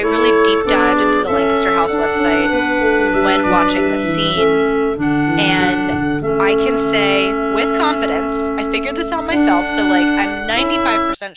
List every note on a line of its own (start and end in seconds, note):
0.00 0.64 A3
0.00 0.62 E4
0.00 0.96 A4
0.00 0.63 C#5
0.63 1.27 B3
0.63 1.25 D4
0.63 1.26 D5
0.96 1.25 G#4
1.25 1.89 C#4
1.25 2.48 A4
1.25 1.87 E5
1.87 4.34 D4
1.87 2.16 D4
1.87 3.11 F#5
2.16 2.47 C#4
2.48 2.80 B3
2.48 4.34 B4
2.80 3.11 A3
3.12 3.44 G3
3.12 3.43 E5
3.43 3.75 F#3
3.43 3.72 D5
3.72 4.03 G3
3.72 4.96 E5
4.03 4.34 E3
4.34 4.97 A3
4.34 4.95 C#4
4.34 11.14 A4
4.96 5.27 D3
4.96 6.19 D4
4.96 6.22 F#5
5.27 5.58 E3
5.58 5.89 F#3
5.92 6.21 D3
6.21 9.30 A3
6.21 9.31 C#4
6.21 9.30 E5
9.30 10.53 D4
9.30 10.54 D4
9.30 10.54 F#5
10.54 11.15 C#4
10.54 11.15 E4
10.54 11.15 E5